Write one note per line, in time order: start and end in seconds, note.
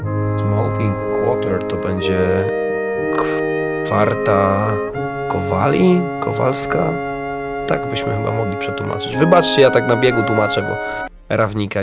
0.00 0.98 G#2
0.00 1.98 C4
0.00 2.93 D#4
0.00 1.96 G#4
1.02 1.97 G#3
1.96 2.95 G3
1.96 3.94 A#3
1.96 4.91 D#5
2.93 3.91 D#3
2.93 3.91 G4
3.91 4.89 G#3
3.91 4.92 C4
3.91 11.06 G#4
4.93 7.87 C#3
4.93 9.11 C#4
4.93 8.86 F5
7.87 9.10 C#4
8.86 9.11 F#5
9.12 10.10 C4
9.12 10.09 D#4
9.12 9.61 G#5
9.61 10.10 F#5
10.09 10.58 C#4
10.09 11.08 C#4
10.09 10.58 F5
10.58 11.08 D#4
10.58 11.08 F#5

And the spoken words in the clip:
Quarter to będzie kwarta Kowali? Kowalska? Tak byśmy chyba mogli przetłumaczyć. Wybaczcie, ja tak na biegu tłumaczę, bo Rawnika